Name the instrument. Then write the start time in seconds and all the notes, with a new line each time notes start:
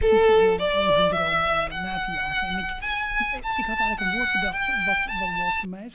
violin
0.01 A4
0.58 D5
1.12 E5
1.71 F#5
2.81 G#5
3.43 A5
3.97 F#5
4.52 G5
5.08 A5